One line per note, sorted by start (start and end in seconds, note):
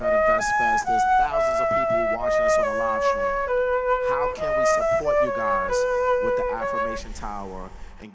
0.00 0.39 D#5
0.39 0.83 G#5
0.84 1.28 F#5
1.30 2.19 E5
2.19 2.63 D#5
2.63 3.47 C#5
3.47 4.35 B4
4.37 4.80 D#5
4.80 5.02 E5
5.04 5.25 D5
5.25 5.68 C#5
5.68 6.56 B4
6.59 7.03 C#5